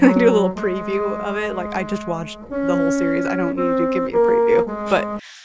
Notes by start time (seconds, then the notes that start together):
0.00 F#3
0.55 G#3
2.50 C#4
3.56 C4
4.12 A#3
4.65 G#3